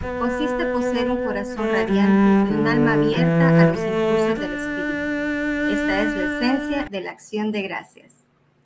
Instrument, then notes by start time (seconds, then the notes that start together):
cello
0.01 B3
1.56 A3
1.89 G3
2.49 D3
3.16 E3
3.74 A3
4.36 D4